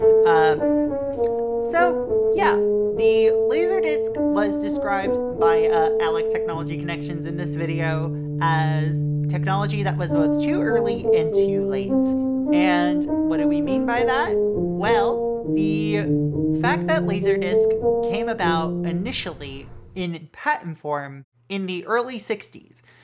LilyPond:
\new Staff \with { instrumentName = "tuba" } { \time 4/4 \tempo 4 = 101 a4 d'8 cis'8 ais4 b8 a8 | gis4 a2 d'4 | cis'8 b8 a2 d4~ | d1~ |
d4 d'4 ais8 a8 g4 | c'4 d'4 dis'8 d'8 c'8 ais8 | gis8 f8 ais4 dis4 d8 dis8 | f4 g8 a8 ais4 f4 | }